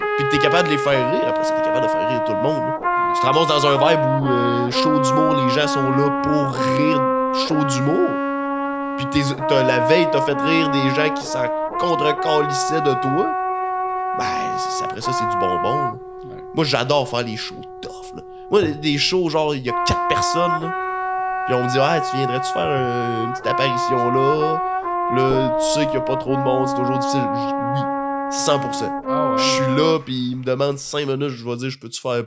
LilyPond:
\new Staff \with { instrumentName = "trombone" } { \time 4/4 \tempo 4 = 64 gis'4 dis'2 f'4 | dis'8 cis'8 c'4 cis'4 c'4 | cis'2 dis'4 cis'4 | dis'8 f'8 fis'2. |
f'4 fis'2.~ | fis'4 f'4 fis'2~ | fis'4 f'4 fis'8 f'8 dis'4 | cis'2. c'4 | }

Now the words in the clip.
Puis que t'es capable de les faire rire, après ça, t'es capable de faire rire tout le monde. Ouais. Tu te ramasses dans un vibe où euh, show d'humour, les gens sont là pour rire show d'humour, puis t'as- la veille, t'as fait rire des gens qui s'en contre-calissaient de toi, ben, après ça, c'est du bonbon. là. Ouais. Moi, j'adore faire les shows tough. là. Moi, des- shows, genre, il y a quatre personnes, là, puis on me dit, ah, tu viendrais-tu faire un- une petite apparition là? Puis là, tu sais qu'il y a pas trop de monde, c'est toujours difficile. Oui, 100%. Ah ouais. Je suis là, puis il me demande 5 minutes, je vais dire, je peux-tu faire